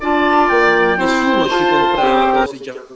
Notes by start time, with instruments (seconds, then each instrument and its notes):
0.00 bassoon D4, clarinet F4, oboe D5, flute A5
0.48 bassoon A#3, flute G5
0.96 bassoon C4, clarinet E4, oboe C5
1.49 clarinet F4, bassoon F4, flute A5
1.96 bassoon C4, clarinet G4, flute G5
2.34 oboe A#4